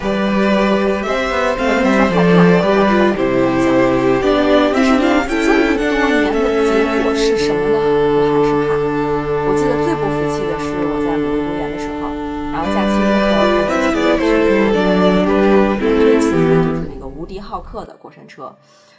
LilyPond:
<<
  \new Staff \with { instrumentName = "violin" } { \time 4/4 \tempo 4 = 114 d''2 e''4 f''8 e''8 | d''2 c''2 | d''4 e''8 f''8 g''4 fis''4 | e''2 fis''2~ |
fis''1~ | fis''1 | d''2 e''8 d''8 c''4 | d''4 b'4 a'4 g'4 | }
  \new Staff \with { instrumentName = "violin" } { \time 4/4 b'2 c''2~ | c''4 b'4 g'2~ | g'2 a'2~ | a'1~ |
a'1~ | a'1 | b'2~ b'8 gis'8 a'4~ | a'4 g'4 e'2 | }
  \new Staff \with { instrumentName = "viola" } { \time 4/4 g'2. c'4 | a'4 g'8 f'8 e'2 | d'4 c'8 d'8 e'4 d'4 | cis'2 d'2~ |
d'1~ | d'1~ | d'4 g'8 f'8 e'2 | d'2 c'4 b4 | }
  \new Staff \with { instrumentName = "cello" } { \time 4/4 g2 c'8 b8 a8 g8 | f4 g4 c2 | b4 c'4 cis'4 d'4 | a2 d2~ |
d1~ | d1 | g2 c'8 b8 a8 g8 | fis4 g4 a4 e4 | }
>>